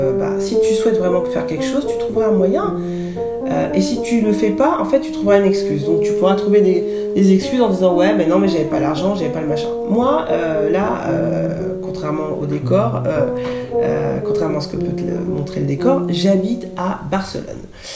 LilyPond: \new Staff \with { instrumentName = "tuba" } { \time 4/4 \tempo 4 = 114 g4 a4 b4 c'8 ais8 | a8 g8 f4 ais8 c'8 d'8 ais8 | dis'2 g4 gis4~ | gis2 cis'4 dis'4 |
e'8 dis'8 cis'8 b8 ais4 b8 ais8 | gis8 fis8 e4 fis2 | b,4 b4 ais4 gis8 fis8 | f4 fis4 f4 fis4 | }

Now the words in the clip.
bah, si tu souhaites vraiment faire quelque chose, tu trouveras un moyen. et si tu le fais pas, en fait, tu trouveras une excuse. Donc, tu pourras trouver des, des excuses en disant Ouais, mais non, mais j'avais pas l'argent, j'avais pas le machin. Moi, là, contrairement au décor, euh, contrairement à ce que peut te montrer le décor, j'habite à Barcelone.